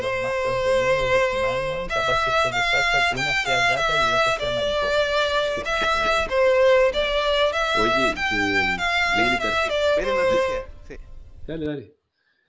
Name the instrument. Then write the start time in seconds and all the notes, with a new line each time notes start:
violin
0.00 C5
1.89 E5
2.51 F5
3.16 G5
3.45 F5
3.76 E5
4.38 D5
5.65 E5
6.29 C5
6.93 D5
7.52 E5
8.15 G5
8.78 F5
9.39 E5
9.69 D5
10.03 C5